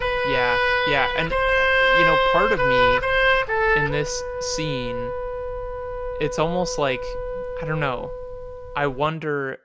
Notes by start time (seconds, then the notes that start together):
0.00 B4
1.30 C5
2.57 B4
3.01 C5
3.48 A4
3.89 B4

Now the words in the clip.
Yeah, yeah, and uh, you know, part of me in this scene, it's almost like I don't know. I wonder.